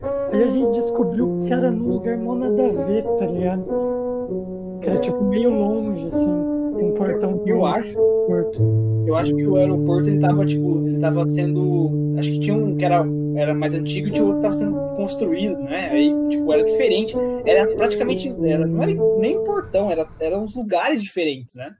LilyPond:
\new Staff \with { instrumentName = "tuba" } { \time 4/4 \tempo 4 = 98 cis'8 c'8 ais4 f4 fis4 | gis8 cis'8 ais8 fis8 b4 fis4 | b4 cis'4 d'4 gis4~ | gis4 a4 a,4 d4~ |
d1~ | d2. d'4 | cis'2 d'4 a4 | b8 a8 gis8 fis8 e4 a4 | }